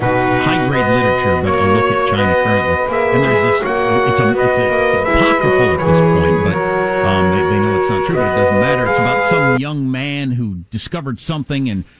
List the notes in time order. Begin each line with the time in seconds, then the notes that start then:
0.00 B2 D#4 F#4 B4
0.70 B3 F#4 B4 D#5
1.44 A#3 C#5
2.14 B3 B4 D#5
2.87 A#3 G#4 E5
3.25 G#3
3.60 A#3 F#4 C#5 F#5
4.33 B3 B4 D#5
4.69 A#3
5.05 G#3 E4 E5
5.39 F#3 F#4 D#5
5.78 E3 G#4 C#5
6.50 F#3 F#4 A#4
8.14 B3 B4 D#5
8.84 G#3 G#4 F5